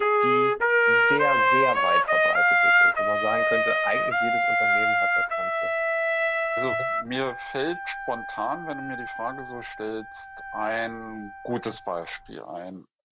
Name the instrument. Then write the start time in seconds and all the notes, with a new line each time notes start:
trumpet
0.00 G#4
0.60 A#4
1.19 C5
1.74 C#5
2.07 D#5
2.34 F5
2.95 D#5
4.10 F5
5.29 E5
7.05 G5